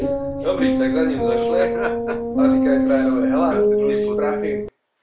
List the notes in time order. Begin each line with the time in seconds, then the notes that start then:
0.00 C#4
0.58 C4
1.17 A#3
2.34 C4
3.50 G#3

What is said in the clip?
Dobrý, tak za ním zašli a říkají frérovi, hele, dlužíš prachy,